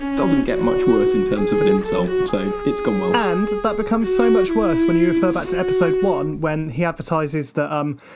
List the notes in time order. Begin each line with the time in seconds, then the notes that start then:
0.00 C#4
0.47 F#4
1.36 G#4
1.84 A4
2.07 F#4
2.28 G#4
4.02 F#4
4.47 E4
5.43 F#4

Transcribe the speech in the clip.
doesn't get much worse in terms of an insult. So it's gone well. and that becomes so much worse when you refer back to episode one when he advertises that um,